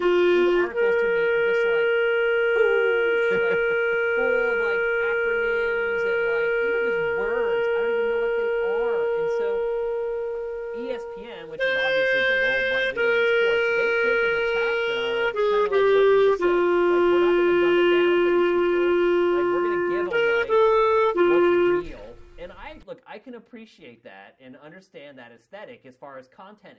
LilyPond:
\new Staff \with { instrumentName = "clarinet" } { \time 4/4 \tempo 4 = 88 f'4 ais'2.~ | ais'1~ | ais'1~ | ais'1~ |
ais'4 c''2 ais'4~ | ais'2~ ais'8 gis'8 g'4 | f'1~ | f'4. ais'8 a'4 f'4 | }